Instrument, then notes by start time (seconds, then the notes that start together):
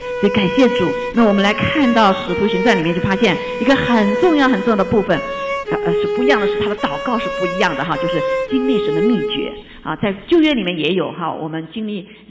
violin
0.00 B4
1.15 C#5
2.27 A#4
2.83 B4
5.10 C#5
5.65 G#4
6.77 C#5
7.92 C5
8.48 G#4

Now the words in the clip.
所以感谢主。那我们来看到使徒行传里面就发现一个很重要很重要的部分。呃呃，是不一样的，是他的祷告是不一样的哈，就是经历神的秘诀啊，在旧约里面也有哈，我们经历